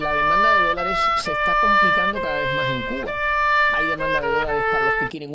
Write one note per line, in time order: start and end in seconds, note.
0.00 0.76 D5
0.76 1.22 E5
1.24 2.14 D5
2.14 3.05 C5
3.06 3.98 D5
3.98 4.21 C5
4.21 4.44 A#4
4.47 5.10 A4